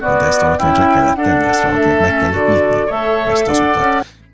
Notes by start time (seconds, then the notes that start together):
0.00 B3 F#4 D5
0.58 C#4 E4 G5
1.15 D4 A4 F#5
1.74 A3 E5
2.04 C#4
2.30 D3 F#4 D5
2.86 A3 A4 C#5 E5
3.47 D4 D5 F#5
3.78 C#4